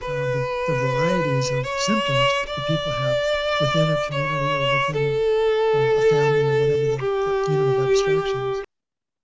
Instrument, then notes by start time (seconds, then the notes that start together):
violin
0.01 B4
1.63 C#5
2.46 D5
4.11 C#5
4.93 A4
6.99 G4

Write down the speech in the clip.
uh, the, the varieties of symptoms that people have within a community or within a, a family or whatever the, the unit of abstraction is.